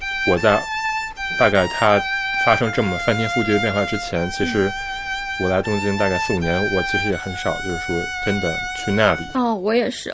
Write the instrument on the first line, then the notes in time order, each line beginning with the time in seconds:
violin
0.00 G5
0.36 A5
1.16 G5
1.54 A#5
1.89 G5
2.62 F5
4.15 G5
5.63 A5
6.41 G5
7.12 F#5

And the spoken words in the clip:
我在大概他发生这么翻天覆地的变化之前，其实。我来东京大概四五年，我其实也很少，就是说真的去那里。哦，我也是。